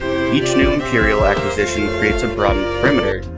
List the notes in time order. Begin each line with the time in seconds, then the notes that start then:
0.00 C3 E4 G4 C5
0.37 F4 D5
0.78 C4 G4 C5 E5
1.18 A#3
1.57 A3 F4 F5
2.36 A#3 A#4 D5
2.96 A4